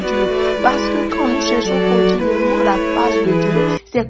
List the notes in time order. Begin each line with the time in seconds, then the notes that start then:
0.00 B3 F#4 B4 D5
0.28 A3
0.56 G#3 E4
1.09 A3 A4 C#5
1.64 F#3 F#4 D5
2.18 G#3 E4 B4
2.72 A3 C#5
3.00 A4
3.24 E3 G#4 B4
3.53 D4